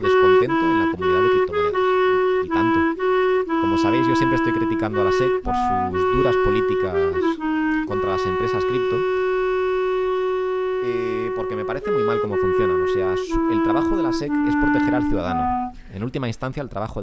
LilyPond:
\new Staff \with { instrumentName = "clarinet" } { \time 4/4 \tempo 4 = 122 fis'4 e'4 fis'4 gis'8 fis'8~ | fis'4 e'4 fis'4 e'4~ | e'2 fis'4 b4 | fis'2 g'8 fis'16 e'16 dis'4 |
fis'1~ | fis'1 | gis'4 fis'2 e'4~ | e'4 d'2 b4 | }